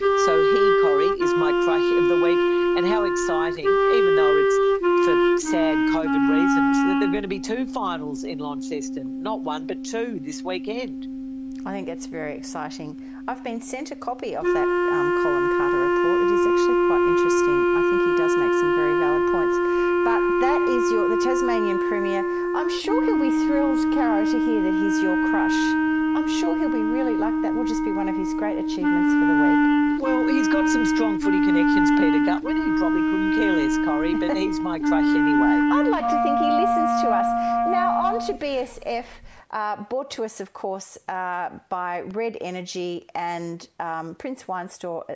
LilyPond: \new Staff \with { instrumentName = "clarinet" } { \time 4/4 \tempo 4 = 50 g'4 f'2 g'4 | f'8 dis'8 cis'4 c'2~ | c'1 | f'1~ |
f'2. dis'4~ | dis'1 | d'4 dis'4 d'4 dis'4~ | dis'4 d'4 ais2 | }